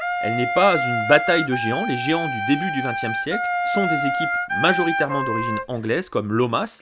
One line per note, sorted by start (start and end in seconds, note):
0.00 1.49 F5
1.50 3.28 G5
3.30 4.49 F5
4.49 5.08 G5
5.08 5.68 C5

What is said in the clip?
elle n'est pas une bataille de géants. Les géants du début du XXe siècle sont des équipes majoritairement d'origine anglaise, comme Lomas,